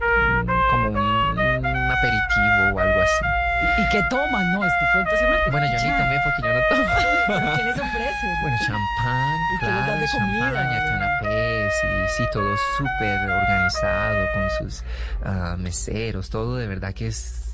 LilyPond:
\new Staff \with { instrumentName = "trumpet" } { \time 4/4 \tempo 4 = 131 ais'4 c''4 cis''4 dis''8 f''16 fis''16~ | fis''4 f''4 dis''4 f''4~ | f''4 fis''4 f''4 dis''4 | f''2 dis''4 f''4 |
fis''4 gis''2 ais''4~ | ais''4 gis''2 fis''4 | f''8 dis''2~ dis''8 cis''4 | fis''4 f''4 dis''2 | }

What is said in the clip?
mm, como un, aperitivo o algo así. ¿Y qué toman? No, este cuento siempre tiene Bueno, yo ni tomé porque yo no tomo. ¿Pero qué les ofrecen? Bueno, champán, ¿Y qué les claro, de champaña, canapés y sí, todo súper organizado con sus ah, meseros, todo de verdad que es...